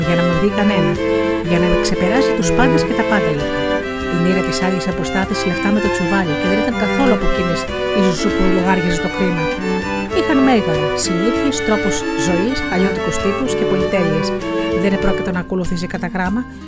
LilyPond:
<<
  \new Staff \with { instrumentName = "violin" } { \time 4/4 \tempo 4 = 125 e''4 d''4 c''4 d''4 | c''4 b'4 c''4 d''4 | e''2~ e''8 f''8 g''4 | a''4 g''4 f''4 e''4 |
d''4 e''4 fis''4. g''8 | a''4 e''4 d''4 e''4 | fis''4 a''4 fis''4 e''4 | d''2 cis''4 d''4 | }
  \new Staff \with { instrumentName = "violin" } { \time 4/4 c''4 b'4 a'4 b'4 | a'4 gis'4 a'4 g'4~ | g'2. c''4~ | c''4 d''4 b'4 c''4 |
b'4 a'2 b'4 | a'8 b'8 cis''4 b'4 a'4~ | a'2~ a'8 d''8 cis''4 | a'4 b'4 a'2 | }
  \new Staff \with { instrumentName = "viola" } { \time 4/4 g'4. f'8 e'4 f'4 | e'2. d'4 | c'2. g'8 e'8 | f'8 e'8 d'4 g'2 |
fis'4 e'4 d'2~ | d'4 a'8 g'8 fis'4 e'4 | d'4 e'4 d'8 a'4 g'8 | fis'4 g'8 fis'8 e'4 fis'4 | }
  \new Staff \with { instrumentName = "cello" } { \time 4/4 c'4 g4 a4 gis4 | a4 e4 a4 b4 | c'2. e'8 c'8 | f'4 b4 g4 c'4 |
b4 cis'4 d'4 b4 | fis8 g8 a4 b4 cis'4 | d'4 cis'4 d'8 fis8 a4 | d4 g4 a4 d4 | }
>>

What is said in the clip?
για να με δει κανένα. Για να με ξεπεράσει τους πάντες και τα πάντα ήρθε. Η μοίρα της άδειασε μπροστά της λεφτά με το τσουβάλι και δεν ήταν καθόλου από εκείνες η σουσού που λογάριαζε το χρήμα. Είχαν μέγαρα, συνήθειες, τρόπους ζωής, αλλιώτικους τύπους και πολυτέλειες. Δεν επρόκειτο να ακολουθήσει κατά γράμμα,